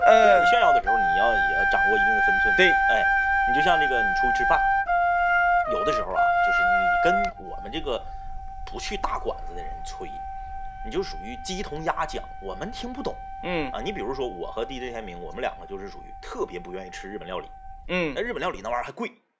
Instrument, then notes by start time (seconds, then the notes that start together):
flute
0.00 F5
0.85 G5
4.86 F5
5.64 D#5
6.14 F5
7.30 G5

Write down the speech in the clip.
嗯你炫耀的时候，你要也要掌握一定的分寸。，对，哎，你就像这个，你出去吃饭，有的时候啊，就是你跟我们这个不去大馆子的人吹，你就属于鸡同鸭讲，我们听不懂嗯啊。你比如说，我和 DJ 天明，我们两个就是属于特别不愿意吃日本料理。嗯那日本料理那玩意儿还贵，